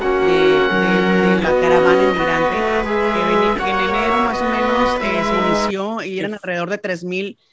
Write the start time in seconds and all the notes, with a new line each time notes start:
0.00 A#3 C#4 F#4 F#5
0.69 F#3 A#4
1.42 B3 F#4 D#5
1.79 C#4
2.16 B3 F#4 B4
2.52 A3
2.84 G#3 G#4 E5
3.58 A#3 F#4 C#5 F#5
3.93 E5
4.28 B3 B4 D#5
4.99 G#3 E4 E5
5.39 D#4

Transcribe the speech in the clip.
de, de, de la caravana inmigrante, que, que en enero más o menos eh, se inició y eran alrededor de 3.000